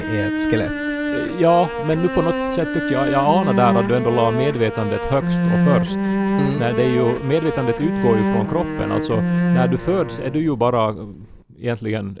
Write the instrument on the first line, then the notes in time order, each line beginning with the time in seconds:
cello
0.00 D#4
0.64 D4
1.28 A#3
1.94 C4
2.61 D4
3.24 G3
3.89 A3
4.54 A#3
5.21 F3
5.87 G3
6.51 A3
7.16 A#3
7.80 G3
8.44 D#3
9.12 F3
9.76 A#2